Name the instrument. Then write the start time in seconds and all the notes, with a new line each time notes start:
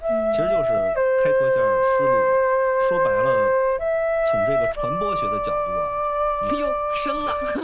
flute
0.00 E5
0.95 C5
3.78 E5
4.75 D5